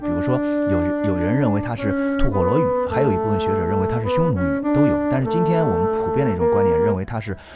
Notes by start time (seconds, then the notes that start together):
0.00 D4
1.77 C#4
2.31 B3
2.89 A3
4.03 B3
4.34 C#4
4.62 D4
5.24 A3
6.38 A#3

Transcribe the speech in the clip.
比如说，有有人认为它是吐火罗语，还有一部分学者认为它是匈奴语，都有。但是今天我们普遍的一种观点认为它是